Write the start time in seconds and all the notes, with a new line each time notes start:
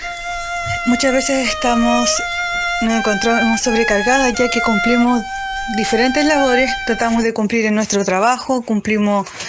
0.01 F5
1.45 D#5
2.15 F5
2.88 G5
3.63 G#5
4.33 F5
5.07 G5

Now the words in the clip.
muchas veces estamos, nos encontramos sobrecargadas ya que cumplimos diferentes labores, tratamos de cumplir en nuestro trabajo, cumplimos